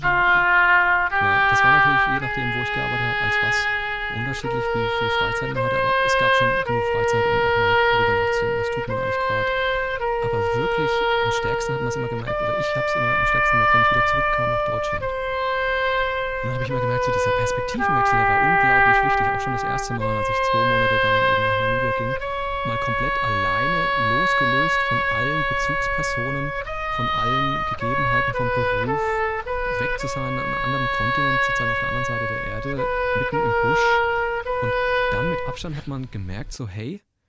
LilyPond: \new Staff \with { instrumentName = "oboe" } { \time 4/4 \tempo 4 = 54 f'4 g'4 gis'2 | ais'4 c''4 ais'2 | c''4 ais'2 d''4~ | d''4. c''4. b'4 |
g'2 c''2 | cis''1 | dis''4 cis''8 b'8 a'8 b'8 cis''4~ | cis''4. b'8 ais'4 b'4 | }